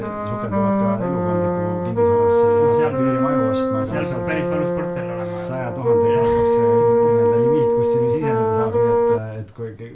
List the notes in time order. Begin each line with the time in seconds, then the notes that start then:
0.00 G#3
0.49 G3
0.98 F3
1.94 A#3
2.90 C4
3.89 F3
5.82 A#3
8.20 A3
8.71 A#3